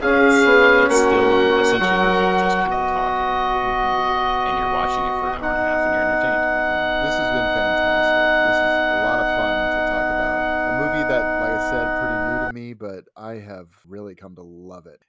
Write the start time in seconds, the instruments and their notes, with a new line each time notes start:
0.00 trombone C#4, bassoon C#4, violin G#4, oboe F5
0.44 bassoon B3
0.88 bassoon A#3, violin F#4, oboe F#5
1.79 bassoon F#3, trombone F#4, violin A#4
2.66 bassoon B3, violin B4, oboe D#5
5.40 trombone D#4, oboe F#5